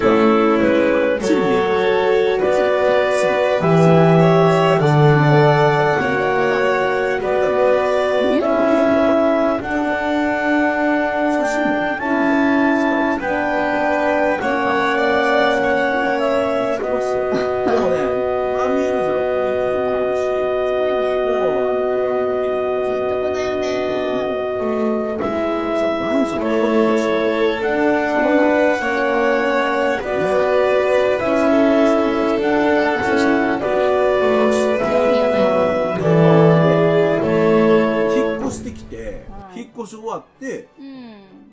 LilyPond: <<
  \new Staff \with { instrumentName = "clarinet" } { \time 4/4 \tempo 4 = 50 a'8 b'8 cis''4 d''4 e''4 | fis''2 d''4 e''4 | fis''4. g''8 a''4 g''4 | fis''4. e''8 dis''2~ |
dis''1~ | dis''4 e''4 cis''4 fis''4~ | fis''4 d''4 e''4 fis''4 | d''4 e''4 d''4 cis''4 | }
  \new Staff \with { instrumentName = "violin" } { \time 4/4 e'4 a'4 b'4. cis''8 | d''4 cis''4 b'4 a'4~ | a'2. b'4 | cis''8 d''8 cis''4 b'2~ |
b'1~ | b'2 a'4. b'8 | cis''4 b'4~ b'16 a'4.~ a'16 | b'2 a'8 gis'8 a'4 | }
  \new Staff \with { instrumentName = "horn" } { \time 4/4 cis'4 fis'2 g'4 | a'4 fis'2 e'4 | d'2 e'4 d'4 | cis'2 fis'2~ |
fis'1~ | fis'4 e'2 d'4 | cis'4 fis'4 e'4 d'8 e'8 | fis'4 b4 e'2 | }
  \new Staff \with { instrumentName = "double bass" } { \time 4/4 a8 gis8 fis4 b4 e4 | d4 ais4 b4 cis'4 | d'2 cis'4 b4 | ais2 b2~ |
b1~ | b8 a8 gis4 a4 d'4 | ais4 b4 cis'4 d'8 cis'8 | b8 a8 gis8 fis8 e4 a4 | }
>>